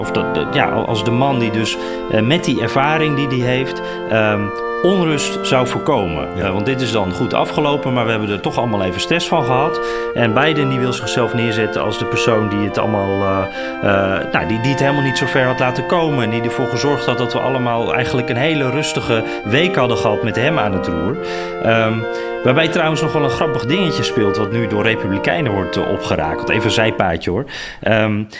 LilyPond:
<<
  \new Staff \with { instrumentName = "oboe" } { \time 4/4 \tempo 4 = 71 f'4 c''2 d''4 | c''4 d''4 e''4 f''4~ | f''2 c''4 d''4 | e''4 f''4 d''4 g''4~ |
g''4 a''2 f''4~ | f''4 g''2. | f''8 dis''8 f''2 d''4 | dis''8 d''8 c''8 ais'8 c''4 ais'4 | }
  \new Staff \with { instrumentName = "clarinet" } { \time 4/4 c'4 f'2.~ | f'2 g'4 a'4~ | a'2. ais'4~ | ais'4 c''4 ais'4 d''4 |
c''2. d''4~ | d''4 ais'2 dis''8 d''8 | c''8 ais'8 a'4 c''4 ais'4~ | ais'2 a'4 f'4 | }
  \new Staff \with { instrumentName = "horn" } { \time 4/4 a8 g8 a8 ais8 c'8 a8 ais4 | f4 ais2 c'4~ | c'2 f'2 | g'4 f'2~ f'8 d'8 |
e'4 f'2.~ | f'4 dis'4. f'8 g'4 | c'4 f'2. | g'4 c'8 d'8 dis'4 d'4 | }
  \new Staff \with { instrumentName = "bassoon" } { \time 4/4 f8 e8 f8 g8 a8 f8 ais4 | a4 ais4 g4 f4~ | f2. ais4 | a8 g8 a4 ais4 b4 |
c'4 f2 ais4~ | ais4 dis4 dis'8 d'8 c'8 ais8 | a8 g8 f4 ais8 a8 ais4 | g8 dis8 f2 ais,4 | }
>>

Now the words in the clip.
of dat, dat, ja, als de man die dus met die ervaring die hij heeft. Um, onrust zou voorkomen. Ja. Uh, want dit is dan goed afgelopen, maar we hebben er toch allemaal even stress van gehad. En Biden die wil zichzelf neerzetten als de persoon die het allemaal, uh, uh, nou, die, die het helemaal niet zo ver had laten komen. En die ervoor gezorgd had dat we allemaal eigenlijk een hele rustige week hadden gehad met hem aan het roer. Um, Waarbij trouwens nog wel een grappig dingetje speelt, wat nu door Republikeinen wordt opgerakeld. Even een zijpaadje hoor. Um,